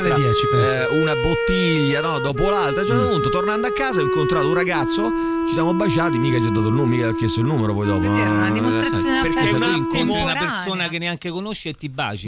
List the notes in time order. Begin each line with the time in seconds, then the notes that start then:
0.00 G#4
0.75 A#4
2.34 G#4
3.88 F#4
4.68 E4
7.80 D#4
8.59 E4